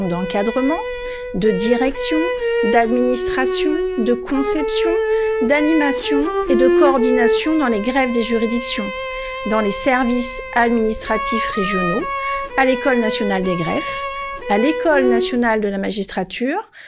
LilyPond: \new Staff \with { instrumentName = "viola" } { \time 4/4 \tempo 4 = 125 b'2. ais'4 | b'4 ais'4 fis'2~ | fis'4 gis'8 a'2 b'8~ | b'8 a'8 g'8 f'4 a'4 c''8~ |
c''1~ | c''2. cis''4 | dis''4 cis''4 b'2 | cis''2 b'4 fis'4 | }